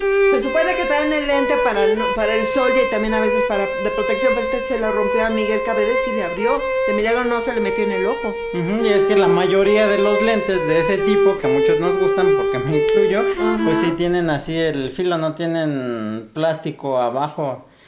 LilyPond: \new Staff \with { instrumentName = "violin" } { \time 4/4 \tempo 4 = 137 g'4 c''2 b'4 | a'8 b'8 c''2 b'4 | c''2. b'4 | c''2~ c''8 ais'8 c''4 |
ais'1 | g'2 c''2 | b'4 g'4 a'4 g'4~ | g'4 a'4 g'8 f'8 e'4 | }